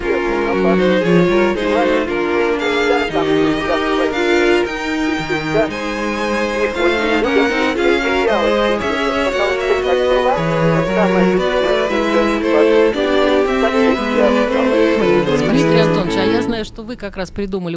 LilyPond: <<
  \new Staff \with { instrumentName = "violin" } { \time 4/4 \tempo 4 = 116 ais'4. c''8 cis''4 c''4 | ais'4 f''4 dis''2 | f''4 g''2 gis''4~ | gis''4 f''4 fis''4 f''4 |
dis''4 e''4 fis''8 e''8 dis''4 | cis''2 d''4 e''4 | c''4 d''4 e''4. d''8 | c''4 b'8 c''16 d''16 b'4 a'4 | }
  \new Staff \with { instrumentName = "violin" } { \time 4/4 f'4 fis'4 gis'8 ais'8 gis'8 fis'8 | f'4 gis'4 g'4 ais'4~ | ais'2. c''4~ | c''2 ais'4 gis'8 ais'8 |
c''4 cis''2 b'4~ | b'4 ais'4 b'2 | a'4 g'4. a'8 b'4~ | b'8 a'4 gis'16 fis'16 gis'4 e'4 | }
  \new Staff \with { instrumentName = "viola" } { \time 4/4 cis'4. dis'8 f'4 dis'4 | d'2 dis'4 g'4 | f'4 dis'2.~ | dis'4 f'8 dis'8 cis'8 dis'8 f'8 fis'8 |
gis'2 fis'2 | gis'4 fis'2 e'4~ | e'4 d'4 c'4 b4 | c'8 e'8 f'8 b8 e'8 d'8 cis'4 | }
  \new Staff \with { instrumentName = "cello" } { \time 4/4 ais8 gis8 fis4 f8 g8 gis8 a8 | ais2 dis4 dis'4 | d'4 dis'4 dis4 gis4~ | gis4 a4 ais8 c'8 cis'4 |
gis4 cis'4 ais4 b4 | e4 fis4 b8 a8 gis4 | a4 b4 c'4 gis4 | a4 d4 e4 a,4 | }
>>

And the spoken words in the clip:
езжу на бардовские фестивали, и всегда там звучат твои песни, и всегда их очень любят, и все тебя очень любят, потому что ты как была вот самая любимая принцесса бардовской песни, так ты и осталась. Ой, Мить, Дмитрий тебе. Антонович, а я знаю, что вы как раз придумали